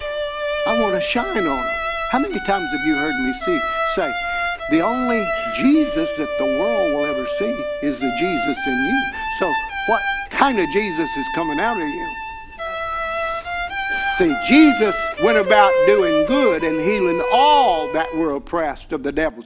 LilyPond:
\new Staff \with { instrumentName = "violin" } { \time 4/4 \tempo 4 = 105 d''2 e''2 | fis''2 e''4 f''4 | e''2 d''2~ | d''2 f''4 g''4 |
a''4 g''4 a''2~ | a''2 e''4. f''8 | g''4 f''4 e''8 d''8 c''4 | d''8 c''8 b'2. | }